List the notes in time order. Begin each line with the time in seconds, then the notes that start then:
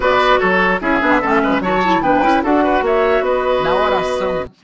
0.00 B3 F#4 B4 D5
0.39 F#3 A4 C#5
0.80 C#4 E4 G#4 E5
1.00 B3 D4
1.21 A3 C#4 A4
1.42 G#3 B4
1.60 F#3 F#4 C#5 A5
1.83 E4
2.00 B3 D4 B4 G5
2.22 C#4 E4
2.43 D4 F#4 A4 F#5
2.63 B4
2.81 A#3 C#5 E5
3.21 B3 B4 D#5